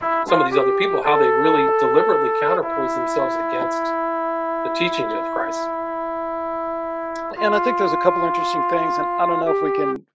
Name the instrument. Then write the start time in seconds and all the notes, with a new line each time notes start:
trombone
0.01 E4
0.28 F4
0.51 G4
1.04 A4
2.61 E4
7.35 F4
9.45 G4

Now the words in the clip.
some of these other people, how they really deliberately counterpoise themselves against the teachings of Christ. And I think there's a couple interesting things, and I don't know if we can